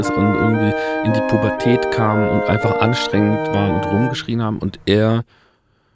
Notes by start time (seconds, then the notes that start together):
0.00 D4 F4 A#4 F5
0.52 D#4 G5
1.05 C4 C5 G#5
1.57 A#3 G4 G5
2.08 G#3 C5 F5
2.59 A#3 D4 A#4
3.11 D#3 D#4 G5
3.65 D4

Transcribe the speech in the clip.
ist und irgendwie in die Pubertät kamen und einfach anstrengend waren und rumgeschrien haben. Und er,